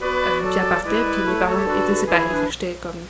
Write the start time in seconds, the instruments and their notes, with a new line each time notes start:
0.00 bassoon B3, clarinet F#4, oboe B4, flute D5
0.41 bassoon F#3, oboe A4
0.83 bassoon G#3, clarinet E4, oboe B4
1.24 bassoon A3, flute C#5
1.44 clarinet F#4, oboe A4
1.56 clarinet G4
1.64 bassoon D3, clarinet F#4, flute B4
2.06 bassoon E3, clarinet E4, oboe G#4
2.29 clarinet D4